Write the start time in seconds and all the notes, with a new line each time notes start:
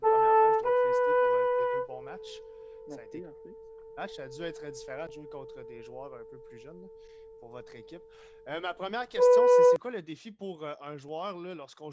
0.02 A4
0.63 B4
1.89 A4
9.16 B4